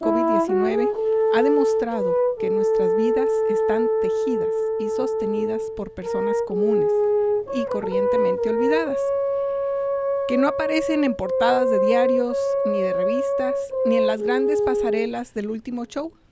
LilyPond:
\new Staff \with { instrumentName = "horn" } { \time 4/4 \tempo 4 = 127 e'4 fis'8 gis'8 a'2 | b'4 a'2.~ | a'1~ | a'8. ais'4 gis'2 cis''16~ |
cis''16 b'16 ais'16 b'4 ais'4 cis''4~ cis''16~ | cis''2.~ cis''8. c''16~ | c''2 cis''2~ | cis''4 c''4 gis'2 | }